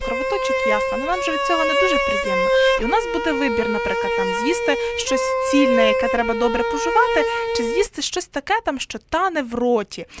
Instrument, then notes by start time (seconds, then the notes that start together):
violin
0.00 C5
1.12 C#5
2.24 C5
2.80 A#4
5.05 C5
6.18 A#4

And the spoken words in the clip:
кровоточить ясно, ну нам же від цього не дуже приємно. І у нас буде вибір, наприклад, там з'їсти щось цільне, яке треба добре пожувати, чи з'їсти щось таке, там, що тане в роті.